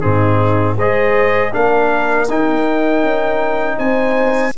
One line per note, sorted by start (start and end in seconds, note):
0.00 0.76 G#2
0.00 0.76 C4
0.00 0.75 D#4
0.00 0.75 G#4
0.75 1.51 G#3
0.75 1.52 G#4
0.75 1.50 C5
0.75 1.53 D#5
1.52 2.28 A#3
1.52 2.27 D4
1.52 3.78 A#4
1.52 2.28 F5
2.28 3.02 D#4
2.28 4.51 D#4
2.28 3.78 G5
3.02 3.77 C#4
3.78 4.51 C4
3.78 4.51 C5
3.78 4.51 G#5